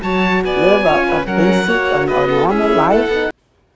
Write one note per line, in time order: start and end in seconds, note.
0.00 0.44 F#3
0.00 0.82 F#4
0.00 0.44 C#5
0.00 0.43 A5
0.44 0.85 B3
0.44 0.85 D5
0.44 1.26 G#5
0.85 1.26 C#4
0.85 1.24 F4
0.85 1.06 C#5
1.07 1.26 B4
1.24 1.67 F#3
1.24 1.65 C#4
1.24 1.67 A#4
1.24 2.06 F#5
1.67 2.08 A#3
1.67 2.48 F#4
1.67 2.08 C#5
2.06 2.49 B3
2.06 2.28 B4
2.06 2.47 D#5
2.30 2.49 A4
2.48 2.90 C#4
2.48 3.10 E4
2.48 2.90 G#4
2.48 2.90 E5
2.90 3.08 A3
2.90 3.31 A4
2.90 3.31 F#5
3.08 3.28 B3
3.08 3.31 D#4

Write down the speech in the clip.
live a, a basic, a, a normal life,